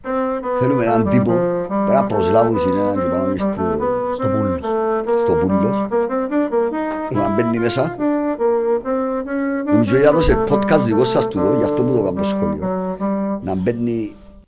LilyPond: \new Staff \with { instrumentName = "bassoon" } { \time 4/4 \tempo 4 = 143 c'4 b4 a8 g8 f4 | g4 a4 b4 c'4 | g8 a8 b4 c'4 a4 | ais4 g4 ais8 c'8 d'8 ais8 |
dis'4 e'4 f'4 d'4 | ais4 c'4 cis'4 d'8 cis'8 | b8 a8 g4 a4 d4~ | d4 g4 fis4 g4 | }